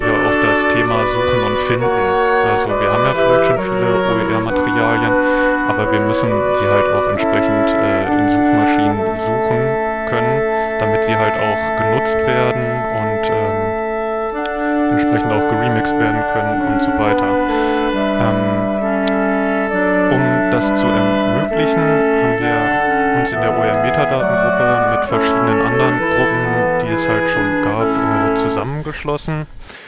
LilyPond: <<
  \new Staff \with { instrumentName = "flute" } { \time 4/4 \tempo 4 = 67 d''2 fis''4 d''8 e''8 | cis''4 b'4. cis''8 d''4 | e''4 fis''4 e''2~ | e''1 |
fis''1 | e''2 d''8 e''4.~ | e''4 fis''4 e''4 d''4 | cis''4 b'2 a'4 | }
  \new Staff \with { instrumentName = "oboe" } { \time 4/4 a'4 b'4 cis''4 b'4 | ais'4 fis'2 b'4 | a'1~ | a'1~ |
a'2. b'4~ | b'4 a'2 b'4 | a'2~ a'8 gis'8 fis'4 | e'8 a'4. gis'4 e'4 | }
  \new Staff \with { instrumentName = "clarinet" } { \time 4/4 fis'2.~ fis'8 g'8 | fis'8 e'8 d'4. e'8 fis'4 | e'4 d'4 cis'2~ | cis'1 |
d'1~ | d'4 cis'4 d'2 | cis'4 d'8 cis'8 b4 a8 b8 | cis'8. d'16 e'8 b8 e'8 d'8 cis'4 | }
  \new Staff \with { instrumentName = "bassoon" } { \time 4/4 d'4 b4 ais4 gis8 e8 | fis4 b2. | cis'4 d'4 a2~ | a1 |
d'4 d4 d'8 cis'8 b8 a8 | g2 fis4 g4 | a4 d4 e4 fis8 gis8 | a4 e2 a,4 | }
>>